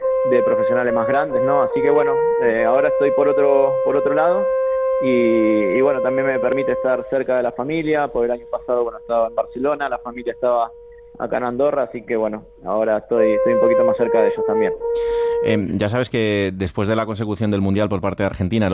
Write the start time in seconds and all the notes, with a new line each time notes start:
0.00 C5
0.86 C#5
1.29 C5
1.70 A#4
2.56 C5
7.20 A#4
13.15 C5
13.97 A#4
14.36 A4
14.80 A#4